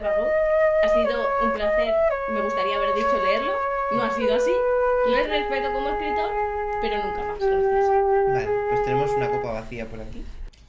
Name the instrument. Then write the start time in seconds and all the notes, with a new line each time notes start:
flute
0.00 D#5
1.04 C#5
1.58 D#5
1.85 E5
2.10 C#5
4.20 B4
5.26 G#4
7.38 G4
8.43 G#4